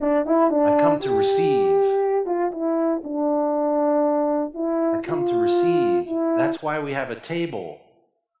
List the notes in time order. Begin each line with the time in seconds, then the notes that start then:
0.00 D4
0.25 E4
0.50 D4
1.00 G4
2.26 F4
2.51 E4
3.03 D4
4.54 E4
5.06 F4
6.06 E4